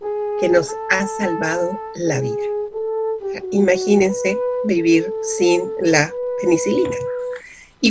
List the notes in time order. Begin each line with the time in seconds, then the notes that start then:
0.01 G#4
0.66 A4
2.03 G#4
2.71 A4
3.21 G4
3.39 F#4
4.04 B4
4.74 A4
6.06 B4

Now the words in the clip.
que nos ha salvado la vida. Imagínense vivir sin la penicilina. Y